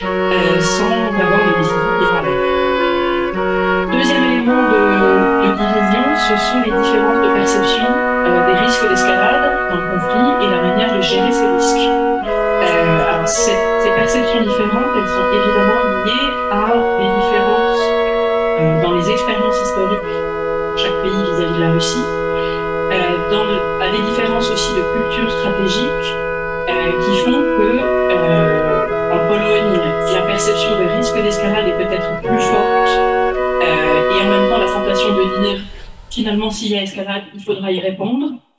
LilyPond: <<
  \new Staff \with { instrumentName = "flute" } { \time 4/4 \tempo 4 = 54 cis''1 | dis''4 e''4 cis''4 dis''4~ | dis''4. e''8 fis''4 e''4~ | e''4 dis''2 fis''4 |
e''4 dis''4 e''2~ | e''1~ | e''4 dis''4 e''2~ | e''4 fis''4 dis''2 | }
  \new Staff \with { instrumentName = "oboe" } { \time 4/4 ais'4 gis'8 ais'8 b'4 ais'8 gis'8 | fis'4 gis'4 fis'2~ | fis'2. b'4 | cis''4 b'2 cis''4~ |
cis''4 b'2.~ | b'1~ | b'1~ | b'4 cis''4 b'2 | }
  \new Staff \with { instrumentName = "clarinet" } { \time 4/4 fis'4 gis'4 fis'8 f'8 fis'8 e'8 | dis'8 cis'8 b4 cis'4 b4~ | b2 cis'4 gis'4 | fis'1~ |
fis'2 gis'2~ | gis'1 | fis'8 e'8 fis'8 gis'16 a'16 gis'2~ | gis'4 fis'2. | }
  \new Staff \with { instrumentName = "bassoon" } { \time 4/4 fis4 f4 cis4 fis4 | b8 ais8 gis4 ais4 b4 | b,4 b4 ais4 gis4 | ais4 b2 ais4~ |
ais4 b4 e2~ | e1 | b4 b,4 e2~ | e4 ais4 b2 | }
>>